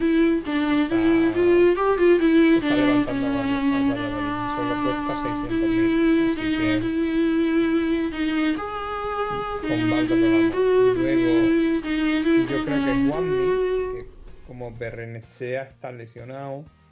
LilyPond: \new Staff \with { instrumentName = "viola" } { \time 4/4 \tempo 4 = 137 e'4 d'4 e'4 f'4 | g'8 f'8 e'4 d'4 cis'4~ | cis'4 d'2.~ | d'8 e'2 dis'4 e'8~ |
e'2~ e'8 dis'4 gis'8~ | gis'2 dis'4 e'4 | fis'4 e'2 dis'4 | e'8 dis'8 cis'4 fis'2 | }